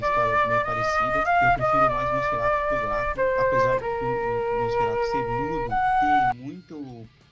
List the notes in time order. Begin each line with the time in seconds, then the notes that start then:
0.01 D5
0.63 D#5
1.25 F5
1.59 D#5
1.88 D5
3.16 C5
3.80 A#4
5.69 F#5